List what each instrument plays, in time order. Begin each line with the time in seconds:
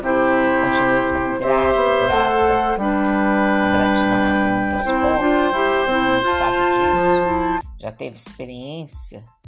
0.00 bassoon C3, clarinet E4, oboe G4, flute C5
1.40 bassoon C4, clarinet G4, oboe C5, flute E5
1.75 bassoon B3
2.09 bassoon A3, clarinet A4, flute F#5
2.76 bassoon G3, clarinet D4, oboe B4, flute G5
4.84 bassoon C4, clarinet E4, oboe C5
5.19 bassoon D4, clarinet F4
5.52 bassoon E4, clarinet G4
5.86 bassoon C4, clarinet E4
6.22 clarinet F4, bassoon F4, flute A5
6.92 bassoon F3
7.24 clarinet E4